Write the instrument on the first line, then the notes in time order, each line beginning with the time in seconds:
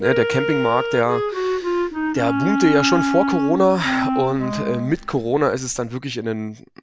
clarinet
0.00 A#4
1.05 G#4
1.32 F#4
1.61 F4
1.90 D#4
2.14 C#4
3.82 C4
4.36 G#3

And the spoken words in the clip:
Ne? Der Campingmarkt, der, der boomte ja schon vor Corona und äh, mit Corona ist es dann wirklich in ein